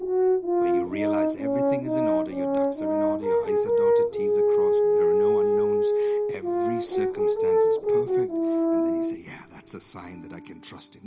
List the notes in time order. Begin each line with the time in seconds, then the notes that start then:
0.00 F#4
0.42 F4
0.90 D#4
1.37 C#4
1.82 D#4
2.29 C#4
2.75 D#4
3.22 A#4
3.44 G#4
3.65 A#4
4.12 G#4
6.42 F4
6.91 F#4
7.15 G#4
7.35 A4
7.83 G#4
8.06 F#4
8.28 E4